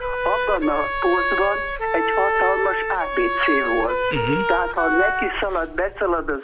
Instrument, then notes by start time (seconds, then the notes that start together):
oboe
0.00 B4
0.60 C#5
1.79 A4
2.99 C#5
3.87 B4
4.14 A#4
4.76 F#4